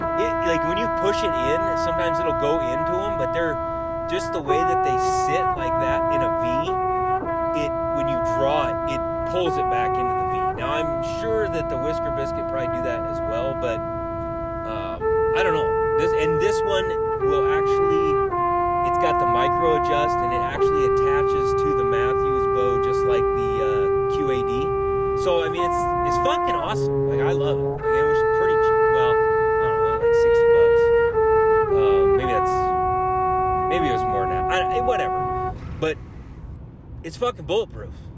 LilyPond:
\new Staff \with { instrumentName = "trombone" } { \time 4/4 \tempo 4 = 54 e'1 | fis'4 e'4 fis'8 e'4.~ | e'8 fis'4 e'2~ e'8~ | e'4. a'2 g'8~ |
g'8 f'2 g'4.~ | g'2. f'4 | cis4 a'2 ais'4 | a'8 g'8 fis'2. | }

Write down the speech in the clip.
it like when you push it in, sometimes it'll go into them, but they're just the way that they sit like that in a V. It when you draw it, it pulls it back into the V. Now I'm sure that the whisker biscuit probably do that as well, but um, I don't know. This and this one will actually it's got the micro adjust and it actually attaches to the Mathews bow just like the uh, QAD. So I mean it's it's fucking awesome. Like I love it. Like it was pretty well I don't know, like 60 bucks. Um, maybe that's, maybe it was more that. I, whatever. But it's fucking bulletproof.